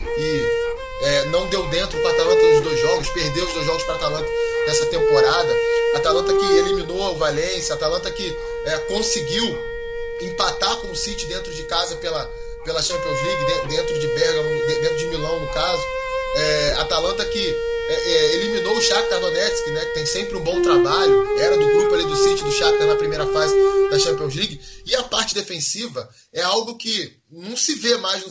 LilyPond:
\new Staff \with { instrumentName = "viola" } { \time 4/4 \tempo 4 = 79 ais'4 c''4. ais'8 a'8 ais'8 | c''4. ais'4 a'8 ais'4 | g'4 ais'2.~ | ais'1~ |
ais'4 c''4 ais'2 | c''2 ais'2~ | ais'2. f'8 g'8 | gis'4 g'8 gis'4 g'4. | }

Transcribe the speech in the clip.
e é, não deu dentro com a Atalanta nos dois jogos, perdeu os dois jogos para a Atalanta nessa temporada. Atalanta que eliminou o Valência, Atalanta que é, conseguiu empatar com o City dentro de casa pela, pela Champions League, dentro de Bergamo, dentro de Milão no caso. É, Atalanta que é, é, eliminou o Shakhtar Donetsk, né, que tem sempre um bom trabalho, era do grupo ali do City do Shakhtar na primeira fase da Champions League, e a parte defensiva é algo que não se vê mais no